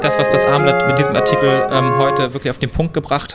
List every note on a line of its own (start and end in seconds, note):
0.00 0.28 G#3
0.00 1.15 G#4
0.00 0.60 C5
0.00 0.57 D#5
0.29 0.56 F#3
0.56 0.84 F3
0.56 1.15 C#5
0.56 0.98 F5
0.88 1.15 C#3
0.98 1.12 F#5
1.14 1.70 G#3
1.14 1.28 F#4
1.14 1.71 C5
1.14 1.69 D#5
1.28 1.43 F4
1.45 1.73 F#4
1.69 2.27 C#3
1.69 2.29 F4
1.69 2.28 G#4
1.69 2.25 C#5